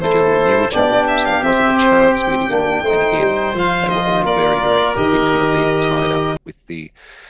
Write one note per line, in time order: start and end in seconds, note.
0.00 0.72 A3
0.00 0.71 E4
0.00 0.72 A4
0.00 0.70 C5
0.70 1.42 B3
0.70 1.43 D4
0.70 2.84 G4
0.70 1.05 D5
1.07 1.25 E5
1.25 1.42 F5
1.42 2.48 C4
1.42 2.49 C4
1.42 1.78 E5
1.79 2.14 C5
2.14 3.55 G5
2.49 2.82 A#3
2.49 2.84 D4
2.82 3.17 A3
2.82 3.55 D#4
2.82 4.24 C5
3.18 3.53 G3
3.53 4.24 F3
3.53 4.95 F4
3.53 3.89 F5
3.89 4.24 D#5
4.24 4.94 A#3
4.24 6.36 A#4
4.24 4.96 D5
4.95 6.37 D#3
4.95 6.36 G4
4.95 6.37 D#5